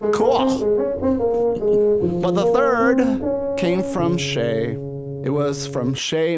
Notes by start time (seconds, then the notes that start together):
0.01 G#3
0.21 A#3
0.37 C4
0.60 G#3
0.77 C#4
1.01 C4
1.19 A#3
1.60 G#3
2.01 F3
2.40 A#3
2.79 C4
3.21 C#4
3.98 C#3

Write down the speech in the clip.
cool. but the third came from Shay. It was from Shay